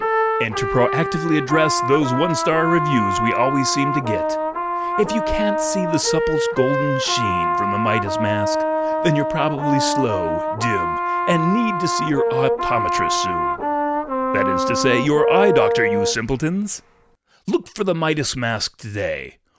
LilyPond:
\new Staff \with { instrumentName = "trombone" } { \time 4/4 \tempo 4 = 119 a'4 g'2 f'4 | e'4 f'2. | dis'4 f'4 dis'2 | ais'4 c''4 f'2 |
dis'2. d'4 | dis'4 f'2. | ais4 f'2 d'4 | c'2 ais2 | }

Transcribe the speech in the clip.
And to proactively address those one star reviews we always seem to get, if you can't see the supple golden sheen from the Midas mask, then you're probably slow, dim, and need to see your optometrist soon. That is to say, your eye doctor, you simpletons. Look for the Midas mask today,